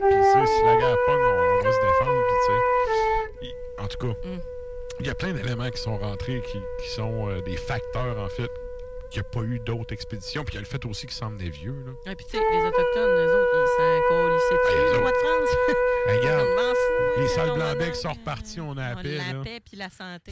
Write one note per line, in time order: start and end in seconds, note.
0.00 0.39 G4
0.39 0.80 A4
0.80 1.62 B4
1.63 2.04 C5
2.04 2.86 B4
2.86 3.27 A4
3.27 12.31 B4
12.33 12.71 A4
12.71 18.06 B4